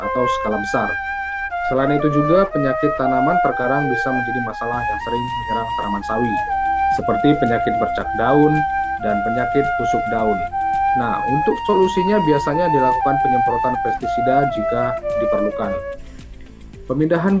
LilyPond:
\new Staff \with { instrumentName = "flute" } { \time 4/4 \tempo 4 = 120 c''4 g''2 f''8 dis''16 f''16 | d''4 dis''4 f''4 g''4~ | g''4 gis''4 ais''2 | gis''4 g''4 f''2 |
g''2 f''2~ | f''4 g''4 gis''4 ais''4~ | ais''4 a''4 g''4 a''8 g''8 | f''4 e''4 d''4 cis''4 | }